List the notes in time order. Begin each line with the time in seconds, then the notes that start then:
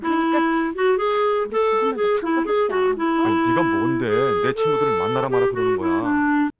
0.02 E4
0.75 F#4
0.97 G#4
1.51 A4
1.95 G#4
2.22 E4
2.45 G#4
2.69 F#4
2.96 E4
4.05 G#4
4.54 A4
5.28 G4
5.52 F#4
5.79 E4
6.02 D4